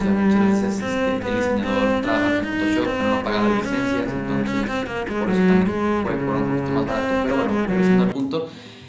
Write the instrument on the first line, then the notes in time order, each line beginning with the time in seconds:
cello
0.00 G3
0.80 C4
1.22 B3
1.63 C4
2.03 D4
2.43 D#4
2.85 C4
3.25 G#3
3.64 C#4
4.06 C#3
4.46 C#4
4.67 C4
4.86 A#3
5.08 G#3
5.27 F#3
5.66 G#3
6.08 C#3
6.88 C4
7.30 A#3
7.49 G#3
7.68 F#3